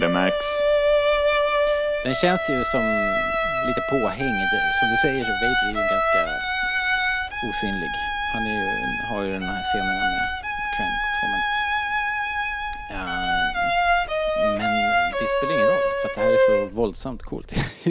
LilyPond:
\new Staff \with { instrumentName = "violin" } { \time 4/4 \tempo 4 = 115 d''1 | e''1 | g''2 fis''4 e''4 | fis''2 gis''2~ |
gis''2 fis''2 | gis''1~ | gis''4 fis''4 f''4 dis''4 | f''4 cis''2 c''4 | }